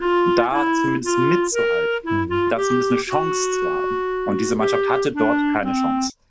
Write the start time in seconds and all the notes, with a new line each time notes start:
0.00 F4
0.50 E4
1.02 F4
1.51 A#4
2.03 E4
2.27 F4
2.54 G4
3.07 F#4
4.57 G4
5.13 D4
5.60 C4